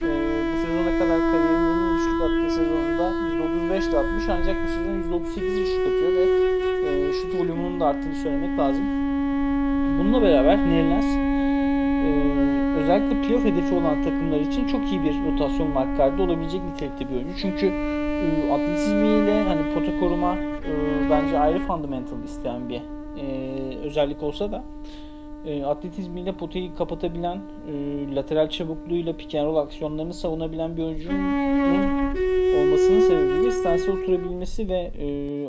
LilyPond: \new Staff \with { instrumentName = "viola" } { \time 4/4 \tempo 4 = 56 e'1~ | e'4 fis'2 cis'4~ | cis'1~ | cis'1~ |
cis'16 d'2. cis'8.~ | cis'16 d'2.~ d'8.~ | d'1~ | d'4 cis'4 fis'2 | }